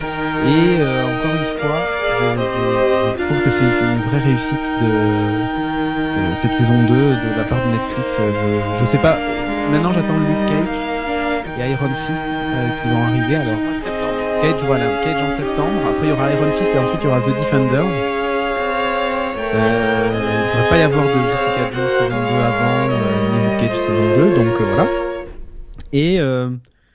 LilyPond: <<
  \new Staff \with { instrumentName = "violin" } { \time 4/4 \tempo 4 = 76 g''2 f''4 dis''4 | f''4 g''2.~ | g''2~ g''8 f''4.~ | f''8 dis''4 f''4 g''4.~ |
g''4. dis''4 f''4 dis''8~ | dis''2~ dis''8 f''4.~ | f''8 g''4 gis''4 f''4 fis''8 | f''4 dis''4.~ dis''16 cis''4~ cis''16 | }
  \new Staff \with { instrumentName = "violin" } { \time 4/4 ais'4 dis''4 d''4 c''4 | ais'1~ | ais'4. c''2 ais'8~ | ais'1~ |
ais'4. gis'2 g'8~ | g'8 gis'4 c''4 cis''4.~ | cis''4. dis''4 cis''4 c''8 | cis''2 c''4 ais'4 | }
  \new Staff \with { instrumentName = "viola" } { \time 4/4 dis'4 ais'4. gis'8 g'4 | f'4 dis'2.~ | dis'2.~ dis'8 d'8~ | d'8 dis'4. d'8 dis'4.~ |
dis'2~ dis'8 cis'4 dis'8~ | dis'4. gis'2~ gis'8~ | gis'8 ais'4 gis'2 fis'8 | gis'8 ais'4. f'2 | }
  \new Staff \with { instrumentName = "cello" } { \time 4/4 dis4 dis'4 ais4 c'4 | d'4 dis'2 dis4 | dis'4 d'8 c'8 ais8 gis4 ais8 | gis8 g4 ais4 dis4.~ |
dis8 dis'4 c'4 cis'4.~ | cis'8 c'4 gis4 cis'4 c'8~ | c'8 a8 ais8 c'4 cis'8 c'8 ais8 | gis4 g4 a4 ais4 | }
>>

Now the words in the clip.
Et euh, encore une fois, je, je, je trouve que c'est une vraie réussite de euh, cette saison 2 de la part de Netflix. Je, je sais pas. Maintenant, j'attends Luke Cage et Iron Fist euh, qui vont arriver. Cage alors, au mois de septembre. Cage, voilà, Cage en septembre. Après, il y aura Iron Fist et ensuite il y aura The Defenders. Euh, il devrait pas y avoir de Jessica Jones saison 2 avant, euh, ni Luke Cage saison 2, donc euh, voilà. Et euh,